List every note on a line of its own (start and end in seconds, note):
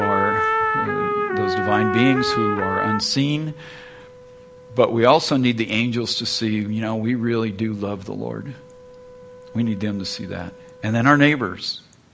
0.00 0.86 A4
0.86 1.29 G#4
1.29 2.15 F#4
2.15 2.58 G#4
2.60 3.00 A4
3.00 11.58 B4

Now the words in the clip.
are Uh, those divine beings who are unseen. But we also need the angels to see, you know, we really do love the Lord. We need them to see that. And then our neighbors,